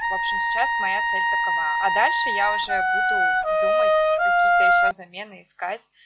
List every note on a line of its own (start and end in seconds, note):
0.00 2.66 A#5
2.67 3.43 F#5
3.43 4.18 D#5
4.18 4.91 F5